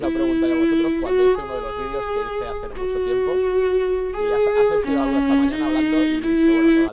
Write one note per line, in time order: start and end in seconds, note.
0.02 1.05 E4
1.06 1.34 F#4
1.34 2.72 G#4
2.76 4.13 F#4
4.13 4.82 G#4
4.84 5.51 C#4
5.51 6.20 D#4
6.23 6.88 E4